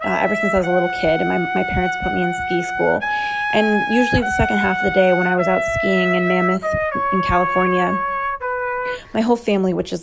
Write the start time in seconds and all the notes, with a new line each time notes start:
0.00 E5
0.62 F#5
3.00 G#5
4.21 F#5
5.38 E5
6.61 D#5
6.91 C#5
8.40 B4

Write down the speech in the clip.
uh, ever since I was a little kid, and my, my parents put me in ski school. And usually, the second half of the day when I was out skiing in Mammoth in California, my whole family, which is